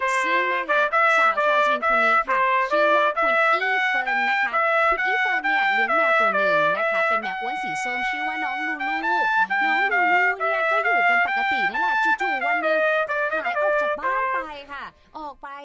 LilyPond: \new Staff \with { instrumentName = "trumpet" } { \time 4/4 \tempo 4 = 133 c''4. d''8 e''4 d''4 | e''4 c''4 d''4 e''4 | fis''4 g''4 e''4 fis''4 | g''4 e''4 d''4 e''4 |
fis''2.~ fis''8 g''8 | a''4 g''4 f''4 e''4 | f''4 g''4 a''4 g''8 f''8 | dis''4 d''8 dis''16 f''16 d''4 c''4 | }